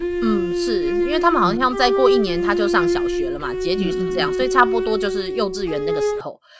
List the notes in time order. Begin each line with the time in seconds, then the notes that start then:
0.00 F4
1.70 G4
2.25 F4
3.41 F#4
5.67 G#4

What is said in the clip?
嗯，是因为他们好像再过一年他就上小学了嘛，结局是这样，所以差不多就是幼稚园那个时候，